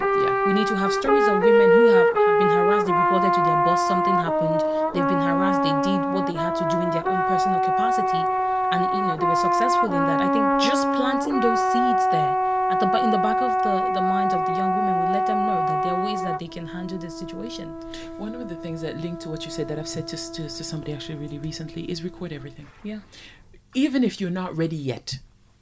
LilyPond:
\new Staff \with { instrumentName = "trombone" } { \time 4/4 \tempo 4 = 85 g'4. gis'8 ais'4 gis'4 | f'2 dis'4 cis'4~ | cis'4 e'4 fis'2~ | fis'4 f'4 cis'2 |
fis'1~ | fis'2.~ fis'16 e'8.~ | e'1~ | e'1 | }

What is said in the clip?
Yeah. We need to have stories of women who have, have been harassed. They reported to their boss something happened. They've been harassed. They did what they had to do in their own personal capacity, and you know they were successful in that. I think just planting those seeds there at the in the back of the the minds of the young women we let them know that there are ways that they can handle the situation. One of the things that link to what you said that I've said to, to, to somebody actually really recently is record everything. Yeah. Even if you're not ready yet